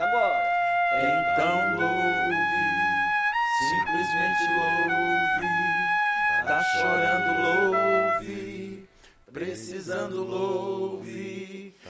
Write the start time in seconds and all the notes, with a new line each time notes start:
0.00 F5
1.79 F#5
2.30 G#5
3.33 A#5
3.85 G#5
4.88 F#5
5.41 G#5
6.45 F#5
7.71 E5